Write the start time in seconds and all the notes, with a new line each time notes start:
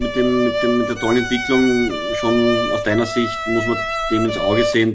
0.00 D5
0.96 F#5
1.89 D5
2.89 E5
4.27 D5